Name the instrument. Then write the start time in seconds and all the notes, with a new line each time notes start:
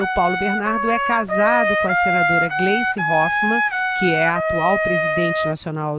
trumpet
0.00 F#5
0.63 C#5
1.28 D#5
1.88 F5
2.49 F#5
2.97 G#5
3.70 F#5
4.34 D#5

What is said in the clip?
o Paulo Bernardo é casado com a senadora Gleice Hoffmann, que é a atual presidente nacional